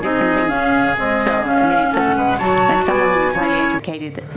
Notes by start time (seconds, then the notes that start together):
0.00 C4 D#4 G#4 D#5
0.47 C#4 F5
0.96 G#3 C4 D#5
1.44 C#4 F5
1.91 A3 A4 F#5
2.16 G#3 B4
2.37 F#3 F#4 C#5 A5
2.84 B3 D5 G#5
3.33 C#4 E4 C#5